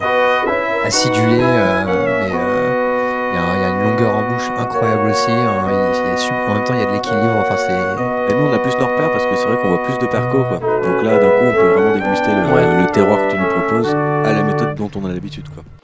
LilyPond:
<<
  \new Staff \with { instrumentName = "trumpet" } { \time 4/4 \tempo 4 = 130 dis''4 e''4 fis''4 gis''4 | fis''8 e''8 dis''2.~ | dis''2~ dis''16 cis''4.~ cis''16~ | cis''16 dis''2. fis''8.~ |
fis''4~ fis''16 dis''2~ dis''8.~ | dis''2. b'4 | e''4. fis''8 g''4 fis''4 | e''2 d''2 | }
  \new Staff \with { instrumentName = "horn" } { \time 4/4 b'4. ais'8 b'2 | cis''4 b'2.~ | b'2~ b'16 cis''4.~ cis''16~ | cis''16 b'2. cis''8.~ |
cis''4~ cis''16 b'2~ b'8.~ | b'2. fis'4 | b'4 a'4 d'8 e'8 fis'4 | b'4 a'2. | }
  \new Staff \with { instrumentName = "trombone" } { \time 4/4 fis'4 e'4 fis'4 e'4 | cis'4 fis'2.~ | fis'1~ | fis'1~ |
fis'1~ | fis'2. dis'8 cis'8 | b4 cis'4 d'2~ | d'4 cis'4 fis'2 | }
  \new Staff \with { instrumentName = "tuba" } { \time 4/4 b4 cis'4 dis'4 e'4 | ais4 b2.~ | b2~ b16 ais4.~ ais16~ | ais16 b2. ais8.~ |
ais4~ ais16 b2~ b8.~ | b2 b,4 a4 | gis4 a4 b4 a4 | g4 a4 d2 | }
>>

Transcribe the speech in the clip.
hein. Acidulé, euh, mais euh, il y, a y une longueur en bouche incroyable aussi. hein. Y a en même temps, il y a de l'équilibre. Enfin, c'est. Nous, on a plus nos repères parce que c'est vrai qu'on voit plus de perco, quoi. Donc là, d'un coup, on peut vraiment déguster le, Ouais. le terroir que tu nous proposes à la méthode dont on a l'habitude, quoi.